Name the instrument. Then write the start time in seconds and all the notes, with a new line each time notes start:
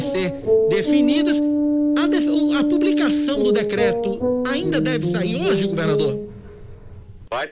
tuba
0.00 C#4
0.45 A3
0.84 D4
3.34 G#3
3.77 A#3
4.20 B3
4.60 D#3
5.02 F3
5.42 G3
5.82 G#3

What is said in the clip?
ser definidas. A, def... a publicação do decreto ainda deve sair hoje, governador? Vai